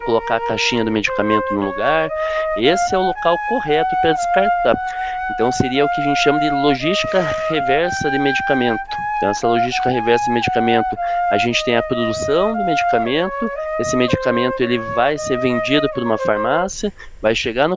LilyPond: \new Staff \with { instrumentName = "flute" } { \time 4/4 \tempo 4 = 115 ais'2 c''4 cis''4 | dis''4 f''8 fis''8 gis''4 fis''4 | f''4 fis''2 f''4~ | f''4 dis''4. f''8 g''4~ |
g''4 gis''4 f''8 fis''8 gis''4 | fis''4 f''4 dis''2 | f''4 cis''4 dis''4 c''4 | cis''4 dis''4. cis''8 c''4 | }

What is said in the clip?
colocar a caixinha do medicamento no lugar. Esse é o local correto para descartar. Então, seria o que a gente chama de logística reversa de medicamento. Então, essa logística reversa de medicamento, a gente tem a produção do medicamento, esse medicamento ele vai ser vendido por uma farmácia, vai chegar no